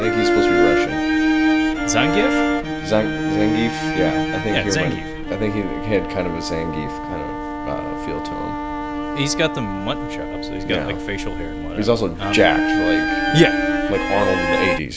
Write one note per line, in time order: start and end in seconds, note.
0.00 0.89 D4
0.00 0.87 F4
0.00 13.92 A#4
0.00 0.87 F5
0.87 1.76 D#4
0.87 1.74 G5
1.74 2.62 A#3
1.74 2.62 D4
1.74 2.61 F5
2.62 5.22 D#3
2.62 5.23 D#4
2.62 5.23 G5
5.22 12.18 A#3
5.22 12.20 D4
5.22 12.19 F5
12.21 13.07 D#4
12.21 14.79 D#4
12.21 13.93 G5
13.07 13.94 D4
13.92 14.79 C4
13.92 14.79 C5
13.92 14.79 G#5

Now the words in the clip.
think he's supposed to be Russian. Zangief. Zang- Zangief, yeah, I think Yeah, Zangief. I think he had kind of a Zangief kind of uh, feel to him. He's got the mutton chops, so he's got Yeah. like facial hair and whatnot. He's also Um, jacked, like Yeah, like Arnold in the '80s.